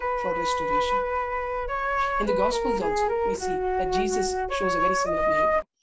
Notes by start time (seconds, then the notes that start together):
0.00 B4
1.68 C#5
2.26 B4
2.51 A#4
2.80 G#4
3.08 A#4
3.37 F#4
4.49 C#5
5.05 D#5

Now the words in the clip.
for restoration. In the Gospels, also, we see that Jesus shows a very similar behavior.